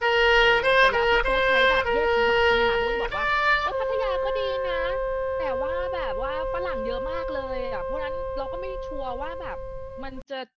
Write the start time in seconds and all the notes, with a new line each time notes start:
0.01 A#4
0.62 C5
0.92 A#4
1.23 C5
1.84 A#4
3.11 D5
3.71 C5